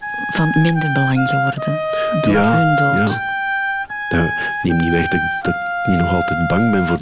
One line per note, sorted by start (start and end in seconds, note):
0.00 0.74 G#5
0.74 1.13 G5
1.14 1.53 F5
1.56 2.33 D#5
2.33 3.08 F5
3.08 3.86 G5
3.88 4.66 G#5
4.68 5.42 G5
5.42 6.98 F5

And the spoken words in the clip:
van minder belang geworden door hun dood. Ja. Dat neemt niet weg dat, ik- dat ik niet nog altijd bang ben voor